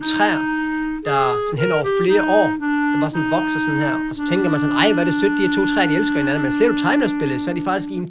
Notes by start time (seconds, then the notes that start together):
0.00 D#4
1.03 G#4
1.57 A#4
1.83 G4
2.07 D#4
2.58 D4
3.11 D#4
4.15 D4